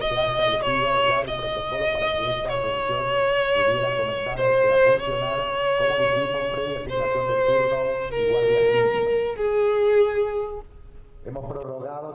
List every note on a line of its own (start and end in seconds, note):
0.00 0.61 D#5
0.61 1.24 C#5
1.27 2.48 D#5
2.48 4.36 C#5
4.36 4.99 C5
4.99 6.86 C#5
6.89 8.10 C5
8.10 9.35 A#4
9.35 10.60 G#4